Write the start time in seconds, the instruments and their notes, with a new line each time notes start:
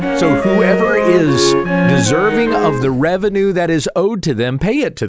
0.00 cello A#3, viola C#4, horn C#5, trumpet F#5
0.21 cello G#3, trumpet F5
0.41 cello F#3, viola A#4, trumpet D#5
0.63 horn C5
0.74 horn A#4
0.83 cello G#3, viola G#4, horn C5
1.03 viola F#4
1.23 cello C#3, viola F4, horn G#4, trumpet C#5
1.63 cello F3, viola C#4, horn C#5, trumpet G#5
2.04 cello D#3, viola D#4, horn C5, trumpet F#5
2.29 horn A#4
2.46 cello G#3, horn G#4, trumpet C5